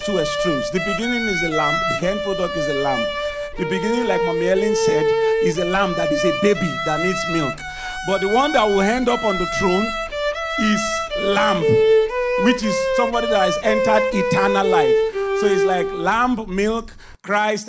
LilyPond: \new Staff \with { instrumentName = "violin" } { \time 4/4 \tempo 4 = 119 d''4. e''8 fis''4 e''4 | d''2. ais'4~ | ais'4 a'2 d''4~ | d''4 e''2 fis''4~ |
fis''2 e''2 | d''8 e''4. d''4 a'4 | b'4 c''4 d''4 c''4 | b'4 a'4 g'2 | }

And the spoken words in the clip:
two extremes. The beginning is a lamb, the end product is a lamb. The beginning, like Mommy Ellen said, is a lamb that is a baby that needs milk. But the one that will end up on the throne is lamb which is somebody that has entered eternal life. So it's like lamb, milk, Christ,